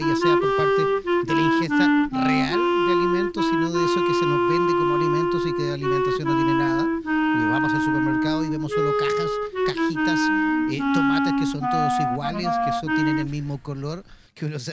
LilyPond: \new Staff \with { instrumentName = "clarinet" } { \time 4/4 \tempo 4 = 145 e'8 f'8 g'4. f'8 e'4 | d'4 c'4 f'2 | e'4 f'2.~ | f'2 fis'4 e'4~ |
e'4 dis'2.~ | dis'4 gis'2 fis'8 e'8 | dis'2 cis'2 | b4. ais16 gis16 ais4 dis'4 | }